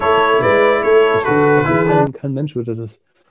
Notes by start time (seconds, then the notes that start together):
0.00 A3 E4 A4 C#5
0.41 G#3 B4 D5
0.83 A3 A4 C#5
1.24 D3 F#4 B4
1.64 E3 E4 G#4
1.87 D4